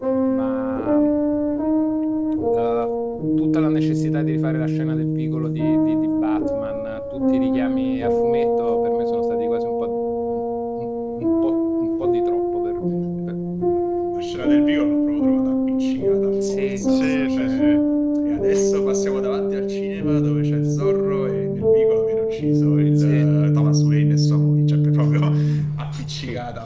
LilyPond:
\new Staff \with { instrumentName = "tuba" } { \time 4/4 \tempo 4 = 75 c'4 d'4 dis'4 ais4 | dis2. dis'4 | cis'4 c'4 ais2~ | ais2 e'4 f'4 |
f4 f'4 d'4 c'4 | g4 c'4 d'4 g4~ | g4 d4 g4 a4 | d1 | }